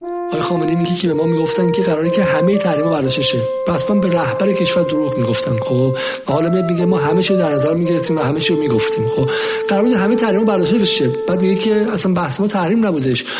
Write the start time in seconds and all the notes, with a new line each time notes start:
0.01 F4
1.06 A#4
2.03 C5
2.52 D5
3.04 C5
6.29 E5
6.79 A4
7.27 D5
7.82 C5
8.05 A#4
8.31 A4